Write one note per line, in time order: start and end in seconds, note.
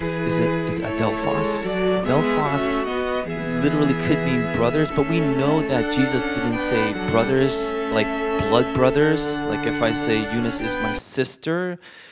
0.00 0.81 E3
0.00 1.62 E4
0.00 0.79 G#4
0.00 0.79 B4
0.79 1.21 A3
0.79 2.02 A4
0.79 1.65 C#5
1.21 1.62 G#3
1.62 2.04 F#3
1.62 2.03 F#4
1.62 2.04 D5
2.03 2.45 G#3
2.03 2.44 B3
2.03 2.44 G#4
2.03 2.84 E5
2.44 2.88 A3
2.44 2.86 C#4
2.44 3.25 F#4
2.84 4.90 B3
2.84 3.25 B3
2.84 3.25 D#5
3.25 4.88 E3
3.25 4.88 G#4
3.25 5.73 E5
4.89 5.72 A3
4.89 5.69 C#4
4.89 6.52 A4
5.69 7.32 D4
5.69 6.12 D4
5.69 6.51 F#5
6.12 6.51 C#4
6.51 6.91 B3
6.51 6.93 B4
6.51 6.92 G5
6.92 7.13 F#3
6.92 10.61 A4
6.92 7.33 F#5
7.13 7.33 G3
7.35 8.98 A3
7.35 8.98 C#4
7.35 8.99 E5
8.99 10.21 D3
8.99 10.99 D4
8.99 10.58 F#5
10.21 10.39 D4
10.39 10.60 C#4
10.58 10.99 B3
10.58 10.99 B4
10.58 10.99 G5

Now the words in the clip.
is, is adelphos. Adelphos literally could mean brothers, but we know that Jesus didn't say brothers like blood brothers. Like if I say Eunice is my sister,